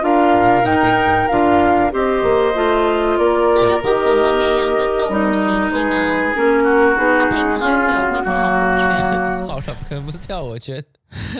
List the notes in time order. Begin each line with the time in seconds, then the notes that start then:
0.00 D4 F4 A#4 F5
0.62 D#4 G5
1.27 D4 F4 F5
1.90 C4 G4 C5 D#5
2.22 A#3
2.54 A3 F4
3.17 A#3 A#4 D5
3.82 D#3 G4 D#5
5.08 G3 D#4
5.69 G#3 G#4 B4
6.34 A#3 C#4 A#4
6.63 F#4
6.96 B3 D#4 G#4
7.29 G#3
7.59 C#4 F4
7.90 C#3 F#4
8.08 B3
8.23 F#3 A#3 F#4